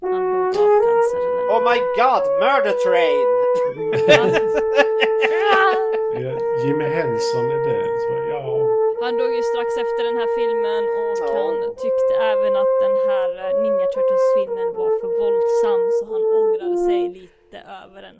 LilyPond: \new Staff \with { instrumentName = "horn" } { \time 4/4 \tempo 4 = 112 fis'4 gis'8 ais'8 b'2 | cis''4 b'2 a'4~ | a'2.~ a'8. ais'16~ | ais'2.~ ais'8. a'16~ |
a'8. ais'2.~ ais'16~ | ais'2 c''2~ | c''4 cis''4 c''4 ais'8 a'8 | ais'2 a'4 f'4 | }